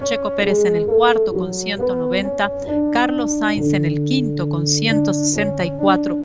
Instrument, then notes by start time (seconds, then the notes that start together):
tuba
0.00 C#4
0.44 G#3
0.87 A3
1.34 F#3
1.78 B3
2.22 C#4
2.67 D4
3.56 D3
4.88 D4
5.35 C#4
5.78 D4